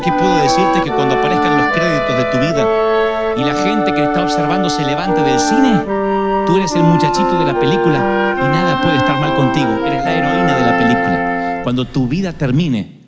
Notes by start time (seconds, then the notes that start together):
0.00 B3 B4 G5
0.06 D4
0.44 E4 C#5
0.86 A3 F#4 D5 F#5
1.28 D4
1.68 G#3 B4 E5
2.51 A3 A4 C#5
3.35 D4 D5 F#5
5.00 A#3 D4 G5
5.44 A3
5.83 G3 G4 A#5
6.69 D4 F4 A5
7.14 C4
7.52 A#3 G5
7.93 G3 A#4
8.35 C4 C5
8.76 D4
9.19 C3 E4
9.60 A#4
9.80 F5
10.01 F3 C4 A4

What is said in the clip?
que puedo decirte es que cuando aparezcan los créditos de tu vida y la gente que está observando se levante del cine, tú eres el muchachito de la película y nada puede estar mal contigo. Eres la heroína de la película. Cuando tu vida termine,